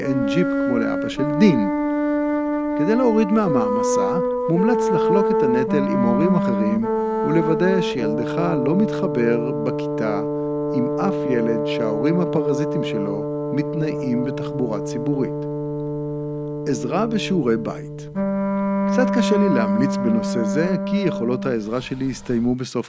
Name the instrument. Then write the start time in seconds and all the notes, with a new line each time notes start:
bassoon
0.00 C#4
1.15 D4
3.42 B3
4.53 A3
5.66 G3
6.80 A3
7.95 D3
18.13 G3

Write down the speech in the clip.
אין ג'יפ כמו לאבא של דין. כדי להוריד מהמעמסה, מומלץ לחלוק את הנטל עם הורים אחרים ולוודא שילדך לא מתחבר בכיתה עם אף ילד שההורים הפרזיטים שלו מתנאים בתחבורה ציבורית. עזרה בשיעורי בית קצת קשה לי להמליץ בנושא זה כי יכולות העזרה שלי הסתיימו בסוף